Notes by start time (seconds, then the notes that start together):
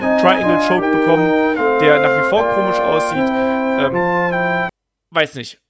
0.00 C4 D#4 D#5 G#5
0.42 D4 F4
0.77 D#4 G4 A#4 G5
1.15 D#4
1.55 A3 C4 C5 F5
2.34 A#3 F4 D5 G5
3.14 C4 E4 C5
3.91 F3 F4 A5
4.31 E4 G5